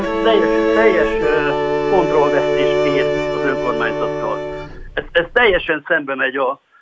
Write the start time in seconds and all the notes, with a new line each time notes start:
0.00 A3 E4 A4 C#5
1.18 D3 F#4 D5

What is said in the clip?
teljes, teljes kontrollvesztést kér az önkormányzattól. Ez, ez teljesen szembe megy a,